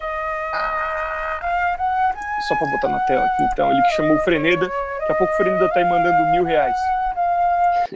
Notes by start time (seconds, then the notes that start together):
0.00 D#5
1.41 F5
1.77 F#5
2.15 G#5
2.83 F#5
3.58 F5
3.90 D#5
4.32 C#5
4.99 D#5
5.70 F5
6.43 F#5
7.14 F5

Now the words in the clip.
Ah, só para botar na tela aqui, então. Ele que chamou o Freneda. Daqui a pouco o Freneda tá aí mandando mil reais.